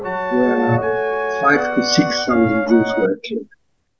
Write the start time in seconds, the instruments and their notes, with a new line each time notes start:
0.00 tuba F#3, trombone F#4, horn C#5, trumpet A5
0.42 tuba G#3
0.80 tuba A3, trumpet G#5
1.51 tuba B3, horn D5, trumpet F#5
2.26 trombone C#4, tuba C#4, horn C#5, trumpet F5
2.69 trombone D#4, trumpet F#5